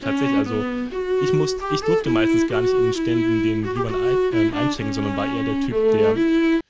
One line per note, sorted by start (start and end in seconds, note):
0.02 0.44 C#4
0.44 0.90 B3
0.91 1.59 F#4
1.60 1.81 G4
1.81 2.04 A4
2.05 2.49 E4
2.49 2.94 F#4
2.94 3.63 E4
3.64 3.75 F#4
3.75 3.87 G4
3.89 4.32 F#4
4.32 4.52 E4
4.52 4.75 D4
4.79 5.70 C#4
5.71 6.16 A3
6.16 6.61 E4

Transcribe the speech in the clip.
Tatsächlich, also ich, musste, ich durfte meistens gar nicht in den Ständen den Glühwein ein, ähm, einchecken, sondern war eher der Typ, der